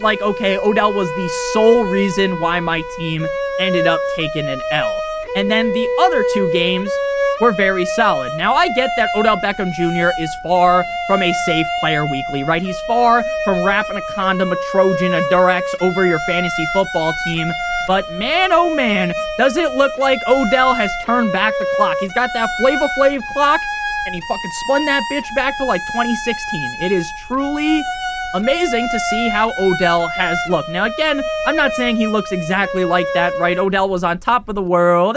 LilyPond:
\new Staff \with { instrumentName = "violin" } { \time 4/4 \tempo 4 = 57 b'2. cis''4 | dis''4 b'4. cis''8 dis''4 | f''4 fis''4 f''2 | dis''4. cis''4. f''4 |
fis''8 f''8 dis''2 f''4 | cis''4 fis''4 gis''4 ais''4 | gis''2 fis''4 f''4 | fis''8 f''8 dis''2 cis''4 | }